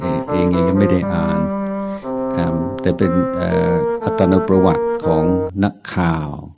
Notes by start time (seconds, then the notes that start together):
0.00 C3
0.26 D3
0.51 E3
0.74 F3
1.00 G3
2.01 C3
2.99 C4
3.49 A#3
3.99 A3
4.50 A#3
5.00 D#3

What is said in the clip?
เองยังไม่ได้อ่านแต่เป็นอัตนประวัติของนักข่าว